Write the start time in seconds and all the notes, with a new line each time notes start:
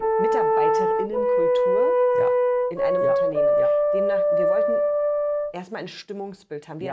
0.00 A4
1.12 B4
2.76 C#5
3.34 D5